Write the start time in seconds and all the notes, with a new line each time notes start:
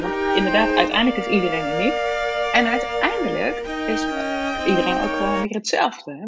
0.00 D#4 G4 A#4 G5
0.45 G#4 C5
0.90 A#3 A#4 D5 F5
3.63 D#4 D#5 G5
4.10 C#4
4.57 C4 D#4
5.01 A#3 C#5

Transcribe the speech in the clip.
Want inderdaad, uiteindelijk is iedereen uniek. En uiteindelijk is iedereen ook gewoon weer hetzelfde.